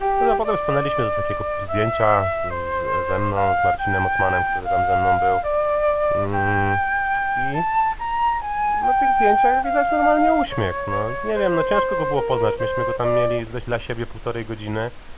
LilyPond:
\new Staff \with { instrumentName = "flute" } { \time 4/4 \tempo 4 = 143 g'4 d''2. | e''2 c''2 | f''4 g''2 f''4~ | f''4 d''2 g''4~ |
g''2 a''4 ais''4 | gis''4 g''2 f''4~ | f''4 cis''2 c''4~ | c''4 ais'4 c''4 d''4 | }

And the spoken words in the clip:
no to potem stanęliśmy do takiego zdjęcia ze mną, z Marcinem Osmanem, który tam ze mną był. Mm, I na tych zdjęciach widać normalnie uśmiech. No, nie wiem, no ciężko go było poznać. Myśmy go tam mieli dla- dla siebie półtorej godziny.